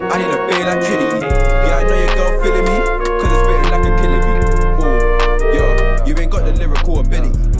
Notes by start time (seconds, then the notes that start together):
0.00 F#3 F#4 A#4 C#5
0.60 F3 C5 D#5
0.89 D#3
1.18 C#3 G#4 F5
1.24 C#5
1.79 G#3 C5 D#5
2.38 A3 F4 F5
2.97 A#3 A#4 C#5
3.58 F3 A4 C5
4.80 A#3 A#4 D5
5.39 A3 G4 D#5
5.71 G3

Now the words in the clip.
I need a bay like Trinity. Yeah, I know your girl feeling me. Cause it's spitting like a killer bee. Oh, yeah, you ain't got the lyrical ability.